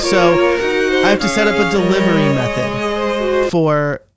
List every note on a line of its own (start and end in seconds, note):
0.00 0.58 A#3
0.00 0.60 F4
0.00 0.89 A#4
0.00 0.58 C#5
0.58 1.17 D#4
0.58 1.18 F#4
0.58 1.16 F#5
0.89 1.18 C5
1.17 1.75 C#4
1.17 1.77 G#4
1.17 2.94 C#5
1.17 1.77 F5
1.77 2.35 G3
1.77 2.35 A#4
1.77 3.49 D#5
2.35 3.49 G#3
2.35 3.19 G#4
2.94 3.49 C5
3.19 3.48 F#4